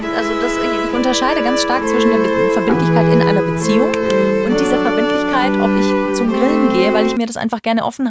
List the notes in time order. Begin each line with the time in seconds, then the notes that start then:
0.00 G#3 E4 B4 E5
0.93 D5
1.80 A3 A4 C5
2.70 E3 G#4 B4
3.60 A3 A4 C5
4.06 G3
4.49 F#3 D4 D5
5.37 G3 G4 B4
6.28 A3 C4 C5
6.73 F#4